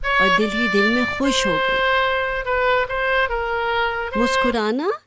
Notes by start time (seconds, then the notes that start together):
0.03 C#5
0.40 D5
1.23 C5
2.45 B4
2.89 C5
3.29 A#4
4.11 C5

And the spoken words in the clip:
اور دل ہی دل میں خوش ہو گئی مسکرانا